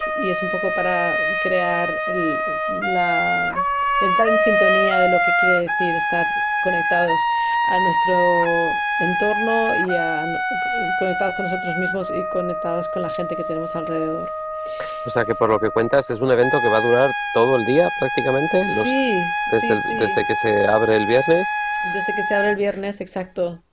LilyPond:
\new Staff \with { instrumentName = "trumpet" } { \time 4/4 \tempo 4 = 85 dis''1 | f''4 cis''4 dis''4 f''4 | gis''2 ais''2 | gis''2 fis''2~ |
fis''4 dis''2.~ | dis''2.~ dis''16 gis''8.~ | gis''1~ | gis''1 | }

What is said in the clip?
y es un poco para crear el- la, entrar en sintonía de lo que quiere decir estar conectados a nuestro entorno y a- conectados con nosotros mismos y conectados con la gente que tenemos alrededor. O sea que por lo que cuentas es un evento que va a durar todo el día prácticamente, los, Sí, desde sí, el- sí. desde que se abre el viernes. Desde que se abre el viernes, exacto.